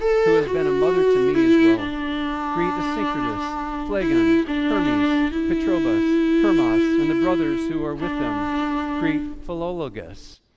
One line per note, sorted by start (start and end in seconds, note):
0.00 0.44 A4
0.46 1.34 F#4
1.34 1.77 E4
1.77 3.99 D4
4.00 4.45 E4
4.47 5.31 D4
5.31 7.98 E4
8.00 9.34 D4